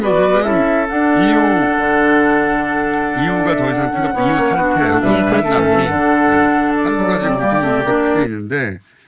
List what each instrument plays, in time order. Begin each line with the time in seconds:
0.00 bassoon B3, clarinet F#4, oboe B4, flute D5
0.42 bassoon C#4, clarinet E4, oboe A4, flute E5
0.88 clarinet D4, bassoon D4, flute F#5
1.77 bassoon D3
3.26 bassoon D4
3.49 flute E5
3.70 flute F#5
3.92 bassoon C#4
4.13 bassoon B3, clarinet C#4, oboe C#5
4.37 bassoon A#3
4.56 bassoon B3, clarinet D4, oboe F#4
4.79 bassoon A3
5.00 bassoon G3, oboe B4, flute E5
5.43 bassoon A3, clarinet C#4, oboe A4
5.85 bassoon D3, clarinet D4, flute F#5
6.74 flute D5
6.96 bassoon F#3
7.19 clarinet C4
7.37 bassoon G3, clarinet A#3, oboe G4
7.61 bassoon A3, clarinet C4
7.84 bassoon A#3, clarinet D4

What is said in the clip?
요소는 EU, EU가 더 이상 필요 없다. EU 탈퇴 혹은 예, 그렇죠. 반난민. 예. 예. 한두 가지 공통 요소가 크게 있는데